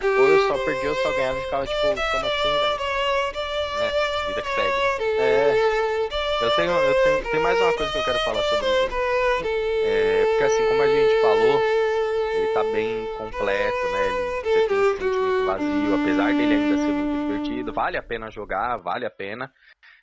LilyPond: \new Staff \with { instrumentName = "violin" } { \time 4/4 \tempo 4 = 108 g'4 c''2 d''8 e''8 | d''4 cis''4 d''2 | cis''4 a'2 d''4 | c''4 ais'4 dis''4 d''8 c''8 |
b'4 a'2.~ | a'1 | b'2 a'8 g'8 fis'4 | d'1 | }